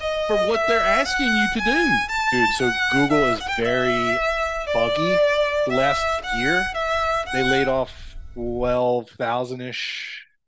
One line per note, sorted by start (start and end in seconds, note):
0.00 0.52 D#5
0.53 1.04 E5
1.04 1.56 F#5
1.58 2.08 G#5
2.08 2.59 A5
2.59 3.09 F#5
3.09 3.35 E5
3.40 3.47 F#5
3.47 3.60 G5
3.64 4.66 E5
4.66 5.69 D5
5.69 6.21 E5
6.23 6.74 F#5
6.74 7.26 E5
7.26 7.77 F#5